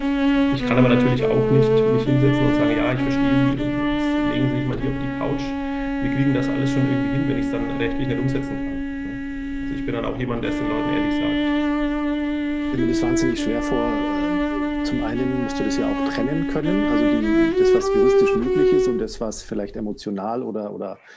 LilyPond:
\new Staff \with { instrumentName = "viola" } { \time 4/4 \tempo 4 = 101 cis'4 b4 a4. d'8~ | d'4 cis'4 d'2 | cis'1~ | cis'1~ |
cis'4. d'2~ d'8~ | d'4. e'4 d'4.~ | d'4. cis'2~ cis'8 | d'4 e'8 fis'8 g'4 fis'4 | }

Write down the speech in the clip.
Ich kann aber natürlich auch nicht mich hinsetzen und sagen, ja, ich verstehe Sie und legen Sie sich mal hier auf die Couch. Wir kriegen das alles schon irgendwie hin, wenn ich es dann rechtlich nicht umsetzen kann. Ne? Also ich bin dann auch jemand, der es den Leuten ehrlich sagt. Ich stelle mir das wahnsinnig schwer vor. Äh, zum einen musst du das ja auch trennen können, also die, das, was juristisch möglich ist und das, was vielleicht emotional oder, oder,